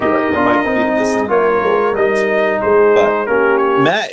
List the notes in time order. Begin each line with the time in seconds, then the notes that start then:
0.00 D#4 G4 A#4 D#5
0.33 D4 F4
0.64 C4 D#4
0.98 G#4
1.28 A#3 F4 A#4 C#5
1.62 G#3
1.95 G3 D#4 D#5
2.61 G#3 G#4 C5
3.26 A#3 C#4 G4 A#4
3.57 C#5